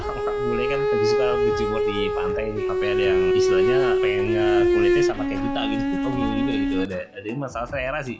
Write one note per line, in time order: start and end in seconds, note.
0.00 2.56 G#4
2.56 4.26 F#4
4.26 5.12 F4
5.16 6.85 C#4